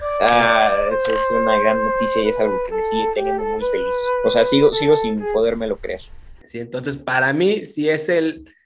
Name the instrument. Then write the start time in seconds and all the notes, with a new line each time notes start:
flute
0.00 D5
0.90 C5
2.23 B4
2.70 A4
3.16 G4
3.38 A4
3.60 B4
4.71 A4
5.19 G#4